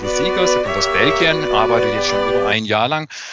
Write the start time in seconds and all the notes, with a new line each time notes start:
0.00 B3 F#4 B4 D5
0.64 A#3 G4 C#5 E5
1.27 B3 F#4 B4 D5
1.94 G4